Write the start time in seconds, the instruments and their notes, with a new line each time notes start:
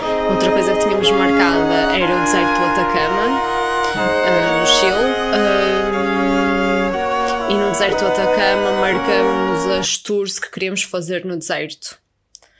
0.00 double bass C4, trombone D#4, violin G#4 D#5
0.99 trombone C#4, double bass C#4, violin F5
1.51 trombone D#4, violin F#5
1.98 double bass D4, trombone F4, violin A#4 G#5
2.98 double bass D#4, violin F#5
3.95 double bass G#3, trombone D#4, violin C5
4.42 double bass A#3, violin C#5
4.91 double bass C4, trombone G#4, violin D#5
5.92 double bass C#4, violin C#5 F5
6.92 double bass A#3, trombone F#4, violin F#5
7.39 trombone E4
7.90 double bass B3, trombone D#4, violin B4
8.86 double bass A#3, trombone C#4, violin A#4